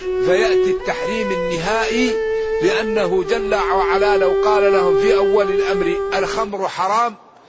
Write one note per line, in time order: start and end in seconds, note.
0.00 0.80 F#4
0.80 1.61 B4
1.63 3.24 A4
3.24 6.48 G4